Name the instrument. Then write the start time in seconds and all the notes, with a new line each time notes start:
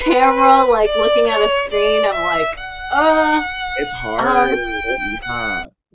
violin
0.00 B4
0.85 D5
1.25 C#5
1.71 D5
2.12 E5
2.56 F#5
4.35 G5
5.22 F#5